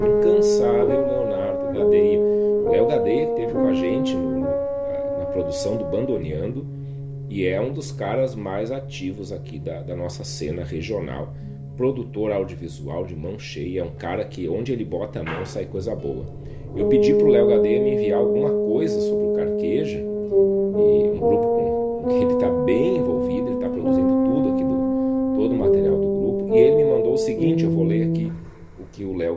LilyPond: \new Staff \with { instrumentName = "tuba" } { \time 4/4 \tempo 4 = 68 gis4 cis'4 gis4 ais4 | c'4 cis'2 cis4~ | cis1~ | cis1~ |
cis2. gis4~ | gis2. g8 gis8 | ais4 b2 c'4~ | c'4 g4 a4 e4 | }